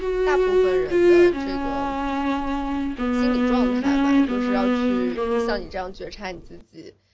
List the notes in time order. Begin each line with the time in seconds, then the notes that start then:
0.00 F#4
0.90 F4
1.32 C#4
2.98 B3
3.82 C#4
4.27 B3
5.16 A#3